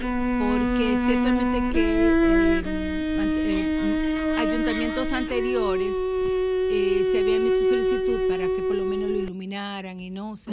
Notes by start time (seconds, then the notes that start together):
0.00 B3
1.73 E4
2.64 D#4
5.30 F#4